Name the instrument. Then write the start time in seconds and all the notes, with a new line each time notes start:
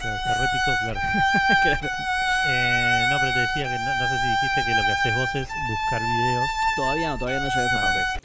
violin
0.00 F#5
0.94 G5
1.81 F#5
3.63 G5
5.49 A5
7.26 F#5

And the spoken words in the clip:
Se, se repicó, claro. Claro. Eh, no, pero te decía que no, no sé si dijiste que lo que haces vos es buscar videos. Todavía no, todavía no llegué a esa Ah, parte.